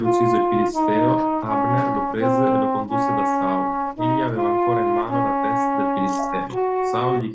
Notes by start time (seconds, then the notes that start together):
0.00 F4
0.71 D#4
1.43 C#4
2.16 C4
2.85 C#4
3.94 D#4
4.32 F4
5.04 C#4
6.49 F#4